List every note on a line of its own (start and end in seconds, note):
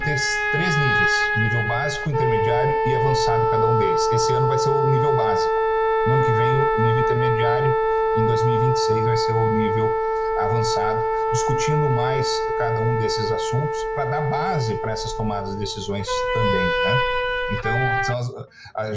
0.00 2.08 G#4
2.12 16.06 A4
16.06 17.62 B4
17.62 18.14 G4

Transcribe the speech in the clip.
ter três níveis: nível básico, intermediário e avançado em cada um deles. Esse ano vai ser o nível básico. No ano que vem, o nível intermediário. Em 2026 vai ser o nível avançado, discutindo mais cada um desses assuntos para dar base para essas tomadas de decisões também, né? Então, as,